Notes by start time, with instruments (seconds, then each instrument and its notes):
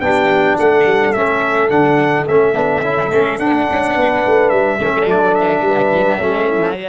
0.00 tuba B3, trombone D4, horn G4, trumpet G5
0.58 tuba A3, horn A4, trumpet F#5
0.85 tuba G3
1.12 tuba A3, trombone C#4, trumpet E5
1.70 tuba D3, trombone D4, trumpet F#5
2.27 tuba A3, trombone C#4, trumpet E5
2.54 tuba B3, trombone D4
2.81 tuba C#4, trombone E4
3.11 tuba A3, trombone C#4
3.38 tuba D4, trombone D4, trumpet F#5
3.70 tuba C#4
3.94 tuba B3, horn B4
4.26 tuba A3
4.49 tuba G3, trumpet E5
4.78 tuba A3, trombone C#4, horn A4
5.05 tuba F#3, trombone D4, trumpet D5
5.35 trumpet E5
5.60 tuba G3, horn B4
6.18 tuba A3, trombone C#4, horn A4
6.47 horn E4